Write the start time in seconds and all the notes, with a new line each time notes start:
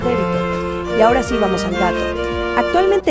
0.00 F3 F4 A4 C5
0.84 A#3 A#4 D5
1.28 A3 G4 D#5
1.52 G3
1.71 A3 F4 C5 F5
1.93 D#5
2.14 A#3 A#4 D5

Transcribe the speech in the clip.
débito. Y ahora sí vamos al dato. Actualmente